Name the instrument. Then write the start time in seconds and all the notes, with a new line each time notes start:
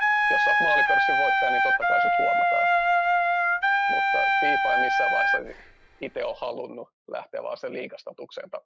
trumpet
0.00 G#5
0.87 G5
1.81 F5
3.61 G5